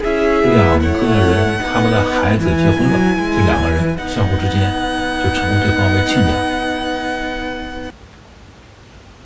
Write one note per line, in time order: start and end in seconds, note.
0.00 0.43 C#4
0.00 1.59 E4
0.00 0.79 G#4
0.00 0.80 E5
0.43 0.81 B3
0.80 1.60 A3
0.80 1.60 C#5
0.80 2.38 F#5
1.59 2.37 B3
1.59 2.37 D#4
1.59 7.90 B4
2.37 2.77 E3
2.37 3.96 E4
2.37 3.97 G#5
2.78 3.18 F#3
3.19 3.58 G#3
3.59 3.98 E3
3.96 7.90 B3
3.96 7.90 D#4
3.96 7.90 F#5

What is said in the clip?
两个人他们的孩子结婚了。这两个人相互之间就称呼对方为亲家。